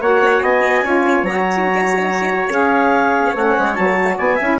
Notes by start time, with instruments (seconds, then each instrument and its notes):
0.00 bassoon A#3, saxophone F#4, trumpet C#5, clarinet F#5
0.41 bassoon B3, trumpet D#5, clarinet G#5
0.83 bassoon C#4, saxophone F4, trumpet C#5
1.23 bassoon F#3, saxophone F#4, clarinet A#5
2.48 bassoon C#4, saxophone G#4, clarinet F5
3.35 bassoon A3, saxophone C#4, clarinet F#5
3.58 bassoon G#3
3.74 bassoon F#3, saxophone F#4, clarinet A5
4.17 bassoon B3, trumpet D5, clarinet G#5
4.35 bassoon C#4, saxophone E4, trumpet E5